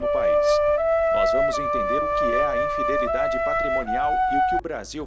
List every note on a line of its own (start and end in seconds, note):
0.00 0.77 D5
0.77 1.52 E5
1.52 3.06 D5
3.06 3.83 E5
3.85 4.59 F#5